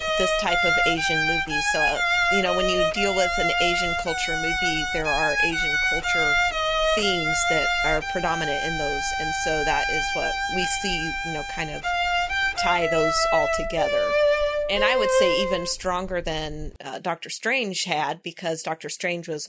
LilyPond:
\new Staff \with { instrumentName = "violin" } { \time 4/4 \tempo 4 = 122 dis''4 f''4 g''4 gis''4 | f''4 dis''4 f''2~ | f''16 fis''2 gis''4 fis''8.~ | fis''16 f''4 dis''4 f''4.~ f''16~ |
f''16 g''2.~ g''8.~ | g''1 | f''4 g''8 f''8 e''2 | d''2 c''2 | }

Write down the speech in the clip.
this type of Asian movie. So, uh, you know, when you deal with an Asian culture movie, there are Asian culture themes that are predominant in those. And so that is what we see, you know, kind of tie those all together. And I would say even stronger than uh, Doctor Strange had because Doctor Strange was